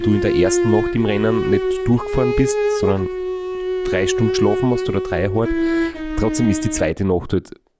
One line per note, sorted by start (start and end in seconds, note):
0.00 0.97 F4
0.97 1.95 F#4
1.97 2.96 G#4
2.96 5.42 F#4
5.44 5.93 E4
5.93 6.91 D#4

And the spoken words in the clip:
du in der ersten Nacht im Rennen nicht durchgefahren bist, sondern drei Stunden geschlafen hast oder dreieinhalb, trotzdem ist die zweite Nacht halt